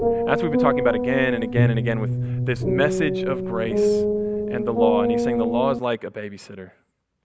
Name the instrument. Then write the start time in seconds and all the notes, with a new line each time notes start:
tuba
0.00 A#3
0.51 B3
1.56 B2
2.64 F#3
3.69 G#3
4.74 A#3